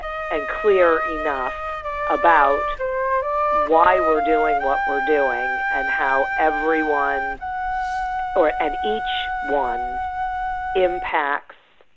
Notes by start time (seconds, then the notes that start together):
0.01 D#5
1.83 D5
2.78 C5
3.22 D5
3.70 D#5
4.15 F5
4.59 G5
7.39 F#5